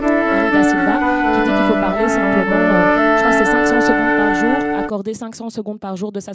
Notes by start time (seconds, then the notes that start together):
0.00 D4 E4 A4 E5
0.25 C#4
0.49 D4 F#5
0.74 C#4
1.00 B3 B4
1.22 A3
1.46 G3 E5
1.95 A3 C#4 A4
2.20 G3
2.45 F#3 D4 D5
2.94 A3 E5
3.19 C#4
3.43 D3 D4 F#5